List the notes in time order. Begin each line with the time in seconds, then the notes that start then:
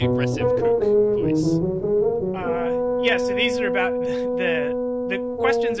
0.00 B2
0.40 B3
0.60 A#3
0.79 G#3
1.22 D#3
1.42 E3
1.61 F#3
1.81 G#3
2.01 A#3
2.19 F#3
2.43 B3
5.38 A#3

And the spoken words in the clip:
aggressive kook voice. Uh, yeah, so these are about the, the the questions